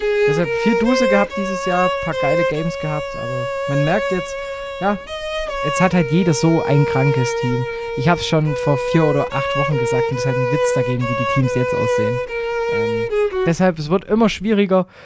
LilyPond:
\new Staff \with { instrumentName = "violin" } { \time 4/4 \tempo 4 = 142 gis'4 ais'4 c''4 cis''4~ | cis''4 c''4 cis''2~ | cis''1 | dis''4 cis''4 ais'2~ |
ais'1 | b'2 cis''4 ais'4 | b'2 cis''4 b'4~ | b'4 ais'2 gis'8 fis'8 | }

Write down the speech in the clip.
deshalb vier Duse gehabt dieses Jahr, paar geile Games gehabt, aber man merkt jetzt, ja, jetzt hat halt jeder so ein krankes Team. Ich habe es schon vor vier oder acht Wochen gesagt und das ist halt ein Witz dagegen, wie die Teams jetzt aussehen. Ähm, Deshalb, es wird immer schwieriger,